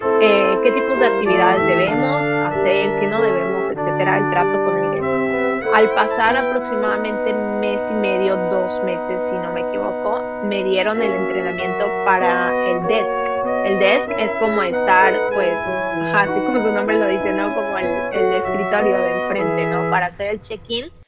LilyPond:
<<
  \new Staff \with { instrumentName = "trumpet" } { \time 4/4 \tempo 4 = 96 a'4 c''4 d''8 e''8 f''4 | e''2 d''2 | e''4 fis''8 g''16 a''16 g''8 fis''4.~ | fis''1~ |
fis''4. e''2 dis''8~ | dis''8 cis''4 dis''4 e''4 fis''8~ | fis''8 gis''4. fis''4 gis''4~ | gis''4 fis''8 e''8 dis''4 e''4 | }
  \new Staff \with { instrumentName = "horn" } { \time 4/4 e'2 f'8 g'8 a'4 | ais'4 a'8 g'8 fis'4 g'4~ | g'4 c''4 b'2~ | b'1~ |
b'4. fis'4 ais'4 b'8~ | b'8 cis''4. b'8 ais'8 gis'8 b'8~ | b'4 cis''8 b'2~ b'8 | cis''2 b'2 | }
  \new Staff \with { instrumentName = "trombone" } { \time 4/4 c'4. ais8 a4 d'4~ | d'4 cis'4 d'2 | c'8 b8 e'2 dis'4~ | dis'1~ |
dis'4. cis'4 fis'4.~ | fis'2~ fis'8 e'4 dis'8~ | dis'8 e'4. fis'8 dis'8 e'4~ | e'4 fis'2 gis'4 | }
  \new Staff \with { instrumentName = "tuba" } { \time 4/4 a4. g8 f8 e8 d4 | g4 a4 d4 g4 | c'4 a4 b2~ | b1~ |
b4. ais4 fis4 b8~ | b8 ais4 b4 cis'4 b8 | a8 gis8 fis8 e8 dis'8 b8 e'8 dis'8 | cis'8 b8 a8 fis8 b4 e4 | }
>>